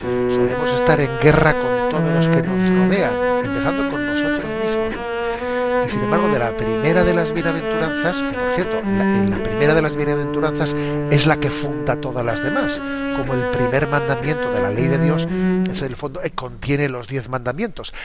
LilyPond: \new Staff \with { instrumentName = "cello" } { \time 4/4 \tempo 4 = 122 b,4 b4 ais4 b4 | e4 fis4 b4 cis'4 | d'4 a4 ais4 b4 | gis4 a2 cis'8 a8 |
d'8 cis'8 b8 a8 g4 a4 | d1~ | d4 d'4 cis'4 b4 | ais4 b4 e4 fis4 | }